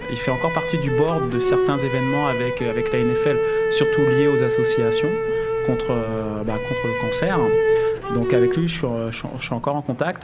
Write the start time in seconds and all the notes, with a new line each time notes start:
0.00 B4
0.86 A4
1.09 G4
1.31 F#4
1.73 B4
2.59 A4
6.49 B4
7.31 A4
8.02 G4
8.21 F#4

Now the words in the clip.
Il fait encore partie du board de certains événements avec, avec la NFL, surtout liés aux associations contre, euh, bah, contre le cancer. Donc avec lui, je suis, je suis, encore en contact.